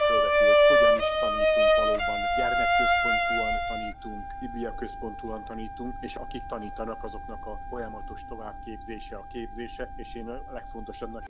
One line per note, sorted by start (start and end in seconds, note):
0.00 0.98 D5
0.99 1.97 D#5
1.99 3.93 F5
3.93 11.27 G5